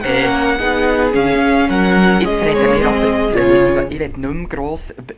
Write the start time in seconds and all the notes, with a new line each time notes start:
0.00 A#3 C#4 A#4 F#5
0.57 B3 D#4 G#4
1.11 C#4 F5
1.69 F#3 A#4 F#5
2.22 G#3 G#4 D#5
2.53 C4 C#5
2.65 A#3
2.80 C4 D#5
3.31 C#3 F4 C#5